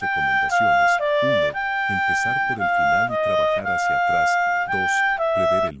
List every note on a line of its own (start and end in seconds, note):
0.00 0.50 G5
0.50 0.99 F5
0.99 1.52 D5
1.53 2.57 G5
2.58 3.08 F5
3.08 3.60 D#5
3.63 4.67 F5
4.67 5.17 G5
5.17 5.70 E5